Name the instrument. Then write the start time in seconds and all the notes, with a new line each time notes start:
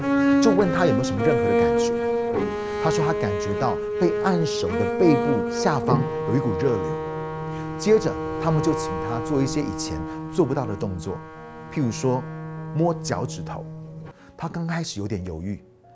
double bass
0.00 C#4
0.61 C4
1.17 A#3
2.37 G#3
4.71 A#3
5.90 D#3